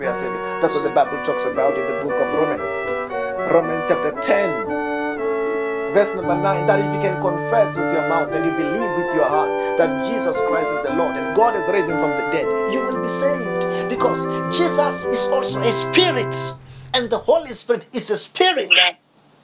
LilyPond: <<
  \new Staff \with { instrumentName = "trumpet" } { \time 4/4 \tempo 4 = 116 cis''2 d''4 e''4 | d''4 e''4 fis''8 e''8 d''4 | e''4 fis''4 e''2 | fis''2 d''4 f''4 |
g''4 a''4 g''2 | f''4 g''4 a''4 f''4 | e''4 d''2 c''8 d''8~ | d''2 c''2 | }
  \new Staff \with { instrumentName = "horn" } { \time 4/4 ais'2 b'4 cis''4 | b'4 ais'8 b'8 cis''4 b'4 | a'1~ | a'2. d''4~ |
d''8 c''4. b'4 c''4~ | c''8 d''8 c''8 ais'8 a'2~ | a'2 g'2 | a'4 g'2. | }
  \new Staff \with { instrumentName = "trombone" } { \time 4/4 fis'2. g'4 | fis'4 g'4 fis'2 | e'4 d'4 cis'2 | d'2. a'4 |
g'4 f'8 e'8 d'4 e'4 | f'4 e'2 d'4 | c'2 b4 c'4~ | c'4 b4 e'2 | }
  \new Staff \with { instrumentName = "tuba" } { \time 4/4 fis2 b4 ais4 | b8 d'8 cis'8 b8 ais8 fis8 b4 | cis'4 d'4 a2 | d2. d'4 |
e'4 f'4 g'4 c'4 | a4 c'4 cis'4 d'4 | a8 g8 f2 e4 | f4 g4 c2 | }
>>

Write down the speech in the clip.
your Savior. That's what the Bible talks about in the book of Romans. Romans chapter 10, verse number 9 that if you can confess with your mouth and you believe with your heart that Jesus Christ is the Lord and God has raised Him from the dead, you will be saved. Because Jesus is also a spirit and the Holy Spirit is a spirit.